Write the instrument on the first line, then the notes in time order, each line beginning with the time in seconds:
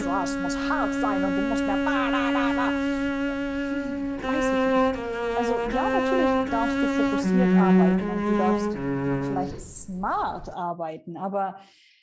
cello
0.00 C#4
4.23 C4
4.94 A#3
5.71 C4
6.47 C#4
7.23 F#3
8.00 G#3
8.74 C#3